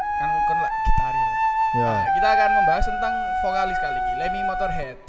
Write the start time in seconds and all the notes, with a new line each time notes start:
0.00 G#5
0.69 A5
2.06 G5
2.74 F#5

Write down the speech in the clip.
Kan kan lah gitaris. Ya. Nah, kita akan membahas tentang vokalis kali ini, Lemmy Motorhead.